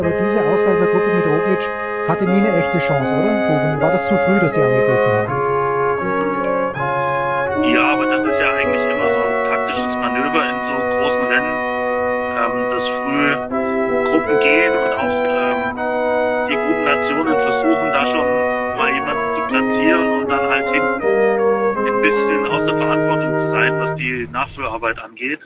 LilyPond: <<
  \new Staff \with { instrumentName = "trumpet" } { \time 4/4 \tempo 4 = 80 dis''2. f''4 | fis''4 f''4 dis''4 cis''4~ | cis''4 gis''4 fis''4 e''4~ | e''4 dis''2.~ |
dis''2 e''4 fis''4 | g''4 fis''4 e''4 fis''8 e''8 | dis''4 cis''4 dis''4 f''4 | dis''8 cis''8 c''4 ais'2 | }
  \new Staff \with { instrumentName = "horn" } { \time 4/4 c''2. cis''4 | dis''4 cis''4 c''4 gis'4 | ais'8 c''8 cis''4. c''8 cis''4~ | cis''4 b'2.~ |
b'2 g'4 c''4 | b'2. cis''4 | b'4 ais'4 gis'2 | ais'4 gis'2 g'4 | }
  \new Staff \with { instrumentName = "trombone" } { \time 4/4 gis'1~ | gis'2~ gis'8 fis'8 f'4 | cis'4 f'4 fis'4 gis'4 | fis'1~ |
fis'2 e'2~ | e'4 dis'4 gis'4 fis'4~ | fis'4. e'8 dis'4 cis'8 c'8 | ais4 c'8 cis'8 dis'2 | }
  \new Staff \with { instrumentName = "tuba" } { \time 4/4 gis2. cis'4 | c'4 cis'4 gis4 cis4 | fis4 cis4 dis'4 cis'8 b8 | ais4 b2.~ |
b2 c'8 b8 a4 | b2. ais4 | b4 ais4 c'4 cis'4 | g4 gis4 dis2 | }
>>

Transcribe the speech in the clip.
Aber diese Ausreißergruppe mit Roglic hatte nie eine echte Chance, oder? Ruben, war das zu früh, dass die angegriffen haben? Ja, aber das ist ja eigentlich immer so ein taktisches Manöver in so großen Rennen, ähm, dass früh Gruppen gehen und auch ähm, die guten Nationen versuchen, da schon mal jemanden zu platzieren und dann halt hinten ein bisschen aus der Verantwortung zu sein, was die Nachführarbeit angeht.